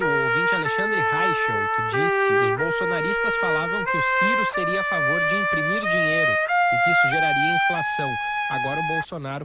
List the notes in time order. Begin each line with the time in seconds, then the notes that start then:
0.00 A#4
0.64 A4
1.92 G4
2.58 A#4
3.86 C5
4.53 D5
5.82 D#5
6.48 F5
7.10 G5
7.74 G#5